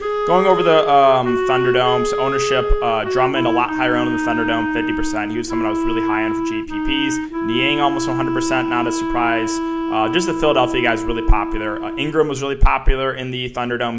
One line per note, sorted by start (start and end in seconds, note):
0.00 1.21 G#4
1.23 1.80 F#4
1.80 3.01 G#4
3.02 3.31 F#4
3.31 3.61 E4
3.64 5.46 D#4
5.46 6.66 E4
6.66 7.27 D#4
7.30 12.15 E4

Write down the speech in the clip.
Going over the um, Thunderdome's ownership, uh, Drummond a lot higher in the Thunderdome, 50%. He was someone I was really high on for GPPs. Niang almost 100%, not a surprise. Uh, just the Philadelphia guys really popular. Uh, Ingram was really popular in the Thunderdome.